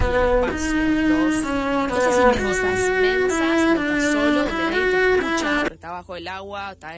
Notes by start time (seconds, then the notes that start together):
0.00 B3
0.51 D#4
1.43 C#4
1.89 B3
2.37 F#4
3.29 E4
3.76 D4
4.49 E4
4.72 F#4
5.21 E4
5.42 D4